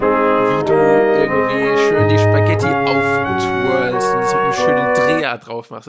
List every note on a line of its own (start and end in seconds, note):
0.00 0.65 G#3
0.00 0.64 C4
0.00 1.31 D#4
0.00 0.66 G#4
0.65 1.30 G3
0.65 1.27 A#3
0.65 2.62 D#5
1.27 1.96 G#3
1.27 1.59 C4
1.27 3.27 G#4
1.64 1.93 C#4
1.93 2.61 G#2
1.93 2.58 D#4
2.60 3.26 C#3
2.60 3.91 C#4
2.60 3.24 F5
3.24 4.57 F#3
3.24 3.91 F#4
3.24 3.89 F#5
3.91 5.21 F#4
3.91 4.56 A#4
3.91 4.56 C#5
4.56 5.21 B3
4.56 5.21 B4
4.56 5.21 D5